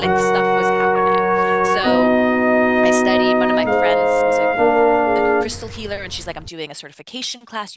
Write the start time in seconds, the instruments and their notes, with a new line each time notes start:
0.00 tuba F#3, trombone F#4, horn A#4, trumpet F#5
0.94 trumpet C#5
1.83 tuba B3, trombone D#4, horn F#4, trumpet D#5
3.65 tuba G#3, horn C5, trumpet F5
4.56 tuba A#3, trombone D4, horn A#4
5.03 horn G#4